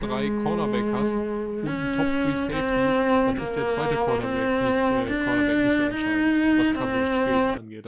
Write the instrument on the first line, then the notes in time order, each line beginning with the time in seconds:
cello
0.00 G#3
1.66 C#4
2.52 C4
3.37 A#3
4.22 C4
5.08 D4
5.91 D#4
6.75 C4